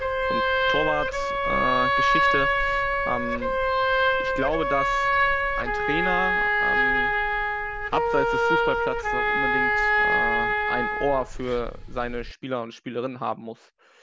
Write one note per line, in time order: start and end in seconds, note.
0.00 1.12 C5
1.12 3.38 C#5
3.40 4.51 C5
4.51 5.64 C#5
5.64 7.91 G#4
7.92 9.03 A#4
9.03 11.29 G#4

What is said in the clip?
von Torwart-Geschichte. Äh, ähm, ich glaube, dass ein Trainer ähm, abseits des Fußballplatzes auch unbedingt äh, ein Ohr für seine Spieler und Spielerinnen haben muss.